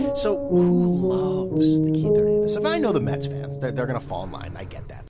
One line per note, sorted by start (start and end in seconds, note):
0.00 0.49 C#4
0.49 1.00 F3
1.00 1.51 F#3
1.51 2.02 D#3
2.02 3.01 G#3
3.01 4.03 C#3